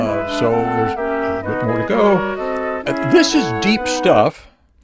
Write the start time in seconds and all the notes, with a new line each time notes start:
0.00 G#3 E4 B4 E5
0.25 D4
0.49 A3 C4 A4 F#5
0.95 A#3 C#4 G4 E5
1.41 B3 D#4 F#4 D#5
1.64 E4 G#4
1.88 G3 F#4 A#4 C#5
2.35 C4 A4 D#5
2.82 C#4 E4 G#4 E5
3.28 A3 C#5 F#5
3.75 B3 D#4 B4
4.01 F#4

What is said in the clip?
Uh, so there's a little bit more to go. Uh, this is deep stuff.